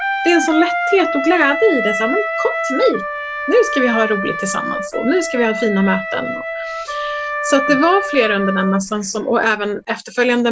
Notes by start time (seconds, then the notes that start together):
0.00 G5
0.50 F5
0.97 E5
2.93 D5
4.93 E5
6.87 D5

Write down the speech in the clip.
det är en sån lätthet och glädje i det. Så här, men kom till mig, nu ska vi ha roligt tillsammans och nu ska vi ha fina möten. Så att det var flera under den mässan som, och även efterföljande